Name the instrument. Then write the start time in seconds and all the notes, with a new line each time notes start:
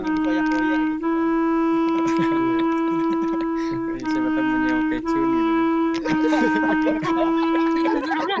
clarinet
0.00 D#4
0.99 E4
4.00 D#4
5.02 E4
6.01 D#4
7.04 E4